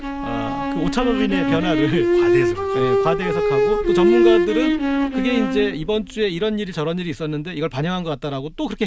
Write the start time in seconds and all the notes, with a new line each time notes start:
0.00 C#4
0.97 C4
1.29 C#4
1.59 D#4
1.91 F4
2.56 G4
3.21 G#4
3.84 F4
4.47 D#4
4.78 C#4
5.11 C4